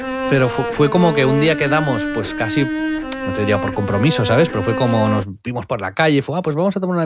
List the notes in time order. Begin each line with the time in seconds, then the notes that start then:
0.00 C4
0.35 A#3
0.76 A3
1.47 D4
2.27 D#4
3.01 C4
3.73 B3
4.50 C4